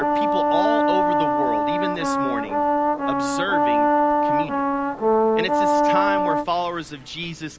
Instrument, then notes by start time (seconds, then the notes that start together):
trombone
0.00 D4
1.98 C#4
2.49 D4
2.97 C#4
3.50 D4
4.47 C#4
5.00 A3
5.46 D4